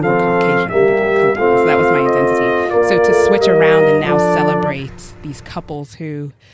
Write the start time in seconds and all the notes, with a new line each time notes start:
0.00 F3 C4 A4 F5
0.69 G3 A#3 G4 E5
1.35 A3 C4 F4 F5
2.04 D#5
2.69 A#3 D5
3.06 A3
3.37 G3 A#4 D#5
4.03 F3 D4 A4 D5